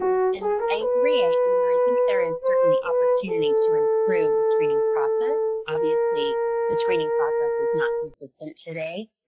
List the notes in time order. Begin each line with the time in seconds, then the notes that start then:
0.00 F#4
0.41 G#4
0.60 A#4
0.81 B4
2.42 C5
2.84 B4
3.27 A4
5.67 A#4